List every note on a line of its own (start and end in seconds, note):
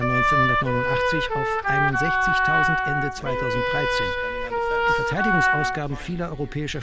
0.00 0.65 D5
0.65 1.29 B4
1.29 1.62 A4
1.63 1.92 G4
1.92 3.21 F#4
3.25 4.50 B4
4.50 5.15 A#4
5.16 5.81 F#4